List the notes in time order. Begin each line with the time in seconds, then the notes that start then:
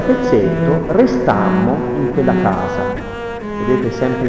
0.00 B3
0.41 E3
0.85 B2
1.30 F#3
1.72 B2
2.13 F#3
2.53 B3
2.99 A#3
3.41 G#3
3.83 A#3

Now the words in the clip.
pezzetto, restammo in quella casa. Vedete sempre